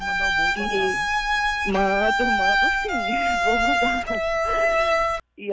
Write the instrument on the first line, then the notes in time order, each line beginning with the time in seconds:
violin
0.00 G5
0.56 G#5
1.74 G5
2.88 F5
4.06 E5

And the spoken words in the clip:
mandar o bolo pra E- cá, viu? Mando, mando sim, vou mandar. E